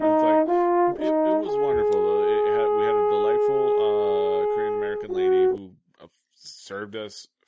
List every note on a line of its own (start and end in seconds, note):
0.00 0.47 D#4
0.47 0.95 F4
0.98 1.45 D#4
1.45 5.08 G#4
5.09 5.57 F#4